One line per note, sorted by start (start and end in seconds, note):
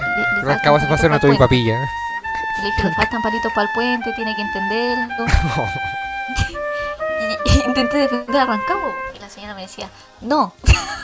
0.00 0.44 F5
0.47 1.10 G5
1.10 1.32 G#5
1.34 2.22 A#5
2.23 3.10 A5
3.10 3.54 A#5
3.54 3.98 A5
4.00 4.19 G5
4.19 5.08 A5
5.09 6.52 G5
6.53 6.97 D5
6.98 7.38 D#5
7.38 8.26 D5
8.28 9.16 C5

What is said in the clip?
le, le Rancagua se va a hacer una palitos pa'l puente". tubipapilla. Y Le dije, le faltan palitos para el puente, tiene que entenderlo. Y, y intenté defender a Rancagua. Y la señora me decía, no.